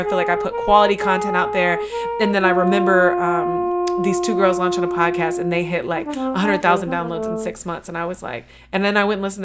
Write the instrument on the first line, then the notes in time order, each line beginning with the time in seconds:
saxophone
0.00 G#4
0.48 A#4
0.94 G#4
1.89 A#4
2.36 F4
5.91 E4
6.03 D4
6.14 C4
6.38 D4
6.62 G3
6.86 C4
6.99 A#3
7.10 A3